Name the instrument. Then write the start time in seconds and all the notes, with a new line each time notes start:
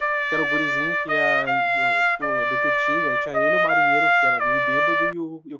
trumpet
0.00 D5
1.08 D#5
1.46 F5
2.21 D5
3.33 D#5
3.68 F5
4.39 D5